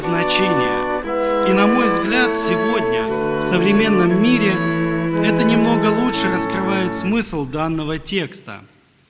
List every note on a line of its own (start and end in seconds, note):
0.00 1.03 B3
0.00 1.02 D4
0.00 1.02 F#4
0.00 1.04 D5
1.03 2.04 G#3
1.03 2.06 B3
1.03 3.06 E4
1.03 1.54 E5
1.54 2.05 D5
2.06 5.10 A3
2.06 3.08 A3
2.06 3.09 C#5
3.07 4.07 D3
3.07 4.08 F#4
3.07 3.57 B4
3.57 3.82 C#5
3.83 4.09 D5
4.07 6.10 E3
4.07 7.13 E4
4.07 5.11 C#5
5.10 6.11 G#3
5.10 5.62 B4
5.62 7.15 A4
6.11 7.14 A2
6.11 7.13 C#4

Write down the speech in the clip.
значения». И, на мой взгляд, сегодня в современном мире это немного лучше раскрывает смысл данного текста